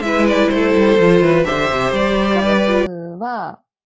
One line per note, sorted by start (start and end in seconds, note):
0.00 0.48 G#3
0.00 0.98 E4
0.00 0.53 B4
0.00 0.26 E5
0.27 0.48 D5
0.48 0.74 A3
0.48 1.24 A4
0.48 1.43 C5
0.75 0.99 G3
0.98 1.20 F3
0.98 1.45 F4
1.20 1.44 E3
1.20 1.46 B4
1.44 1.70 D3
1.44 2.64 G4
1.44 2.41 C5
1.44 1.92 E5
1.70 1.91 C3
1.91 2.87 G3
1.91 2.87 D5
2.43 2.87 B4
2.67 2.87 F4